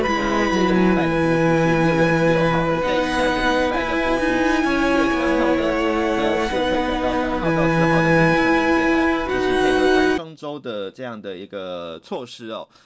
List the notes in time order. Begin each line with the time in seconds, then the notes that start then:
0.00 B4 B5
0.07 G#3 E4
0.51 F#3
0.74 G#5
0.97 E3
2.82 B3 D#4 F#5
3.71 E4 G#5
4.19 D#4
4.64 C#4 C#5
5.13 B3
5.58 A3 F#5
6.50 B3 D#4 B4
7.42 E3 E4 G#5
8.35 E4
9.25 D#4 F#4 F#5